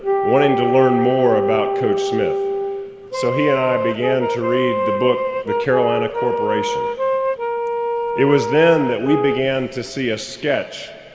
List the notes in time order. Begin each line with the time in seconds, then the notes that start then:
0.00 G4
3.11 C5
3.98 G#4
4.18 A#4
4.40 C5
5.44 A#4
5.67 G#4
6.12 A#4
6.96 C5
7.36 A#4
9.01 G#4